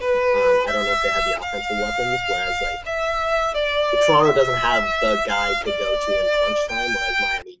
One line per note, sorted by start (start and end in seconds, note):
0.00 0.67 B4
0.67 1.38 E5
1.41 2.83 F5
2.85 3.54 E5
3.54 4.24 D5
4.24 5.27 E5
5.27 5.63 F5
5.66 6.68 D5
6.68 7.39 G5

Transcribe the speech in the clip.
Um, I don't know if they have the offensive weapons, whereas like Toronto doesn't have the guy to go to in crunch time, whereas Miami